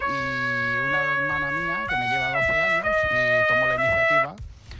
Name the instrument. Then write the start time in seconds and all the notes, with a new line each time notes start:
trumpet
0.00 C#5
1.88 F#5
2.34 E5
2.83 D#5
3.77 E5